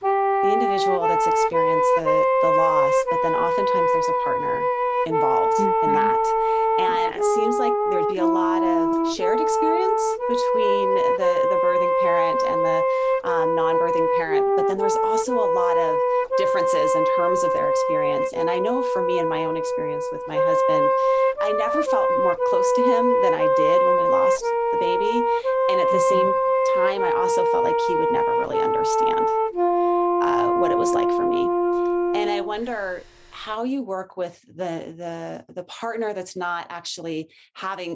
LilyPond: \new Staff \with { instrumentName = "saxophone" } { \time 4/4 \tempo 4 = 59 g'4 a'8 b'8 c''4 b'4~ | b'4 a'2 gis'4 | e'4 a'4 b'4 c''4~ | c''4 b'4 g'8 a'8 b'4 |
c''2 b'2 | c''4 d''8 c''8 b'4 c''4 | ais'4 c''4. ais'4. | a'4 f'2. | }